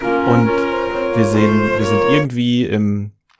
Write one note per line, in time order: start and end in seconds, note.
0.00 0.25 A#3
0.00 0.45 C#4
0.00 0.44 F4
0.00 1.33 A#4
0.25 0.45 C4
0.44 0.90 C#4
0.44 2.25 F4
0.44 0.67 A#4
0.69 0.91 C5
0.91 1.10 C4
0.91 1.36 C#5
1.10 1.33 A#3
1.36 1.81 A3
1.36 1.80 C5
1.36 1.77 C5
1.77 2.25 A#3
1.77 2.22 A#4
1.77 2.25 C#5